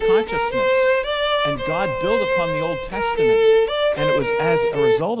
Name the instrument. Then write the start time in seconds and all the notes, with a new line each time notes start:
violin
0.00 A4
0.27 A#4
0.51 C5
1.03 D5
1.57 C5
2.92 A#4
3.16 A4
3.67 D5
3.96 C5
4.20 A#4
4.74 A4